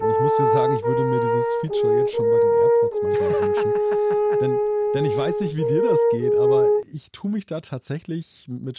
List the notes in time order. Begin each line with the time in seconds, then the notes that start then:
0.00 A4
0.83 A#4
1.69 G#4
2.13 A#4
2.92 G#4
5.57 A#4
6.19 G#4